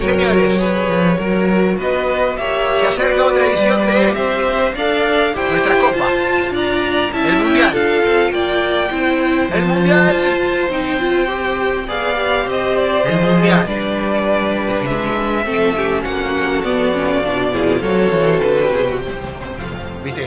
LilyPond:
<<
  \new Staff \with { instrumentName = "violin" } { \time 4/4 \tempo 4 = 101 cis''2. dis''4 | e''4 d''2 e''4 | f''4 g''4 a''4 ais''4 | a''8 g''8 f''4 g''2 |
a''2 g''2 | f''4 dis''8 d''8 dis''4 d''4~ | d''4 e''2 fis''4 | d''2 cis''4 b'4 | }
  \new Staff \with { instrumentName = "violin" } { \time 4/4 ais'4 b'4 ais'4 b'4 | cis''4 b'2 c''4 | d''4 c''2 d''4 | e''4 a'4 d''4 c''4~ |
c''1 | d''4 c''2 b'4~ | b'2 a'8 g'8 fis'4~ | fis'4. gis'8 a'4. gis'16 fis'16 | }
  \new Staff \with { instrumentName = "viola" } { \time 4/4 fis'4 gis'4 fis'2 | g'4 fis'4 g'2 | a'4 g'4 f'2 | e'4 f'2 e'4 |
f'2 dis'8 f'8 g'4 | gis'8 g'4. gis'4 d'4~ | d'2 c'8 cis'4. | b8 cis'8 d'8 e'8 fis'2 | }
  \new Staff \with { instrumentName = "cello" } { \time 4/4 fis4. f8 fis4 b4 | ais4 b4 g4 c'4 | d'4 e'4 f'4 d'4 | cis'4 d'8 c'8 ais4 c'4 |
f4 f'4 c'2 | b4 c'4 f4 g4~ | g4 gis4 a4 ais4 | b4 b,4 fis8 e8 d8 b,8 | }
>>